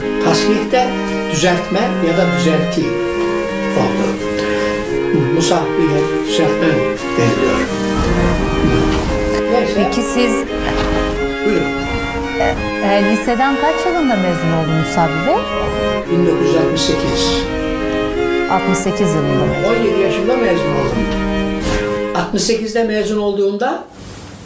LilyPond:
<<
  \new Staff \with { instrumentName = "violin" } { \time 4/4 \tempo 4 = 86 gis'4 dis''2 f''8 dis''8 | cis''2 c''4 ais'4~ | ais'4 c''4 cis''4 dis''4~ | dis''4 c''4 cis''4 dis''4 |
f''4. fis''8 gis''4 fis''4~ | fis''4 f''4 dis''4 cis''4~ | cis''4 dis''4 f''4 dis''4 | f''8 dis''8 cis''4 dis''4 c''4 | }
  \new Staff \with { instrumentName = "violin" } { \time 4/4 dis'4 ais'4 c''2 | ais'2 gis'2 | g'4 gis'8 g'8 f'4 dis'8 f'8 | g'4 gis'4. g'8 gis'4~ |
gis'4 ais'4 c''4 cis''4 | dis''4. cis''4 c''8 gis'4 | ais'4. gis'4 ais'8 c''4~ | c''4 ais'2 gis'4 | }
  \new Staff \with { instrumentName = "viola" } { \time 4/4 c'4 dis'4 gis'2 | f'4 dis'2 f'4 | dis'2 cis'8 c'8 ais4 | dis'2 cis'4 dis'4 |
cis'2 dis'4 ais'4 | gis'2~ gis'8. fis'16 f'4 | cis'4 dis'4 f'8 g'8 gis'8 fis'8 | f'2 dis'2 | }
  \new Staff \with { instrumentName = "cello" } { \time 4/4 gis4 g4 gis8 fis8 f4 | ais8 gis8 g4 gis4 cis4 | dis4 gis4 ais8 gis8 g8 f8 | dis4 gis4 ais4 c'4 |
cis'4 ais4 gis4 ais4 | c'4 cis'4 gis4 cis4 | ais4 c'4 cis'4 gis4 | a4 ais8 gis8 g4 gis4 | }
>>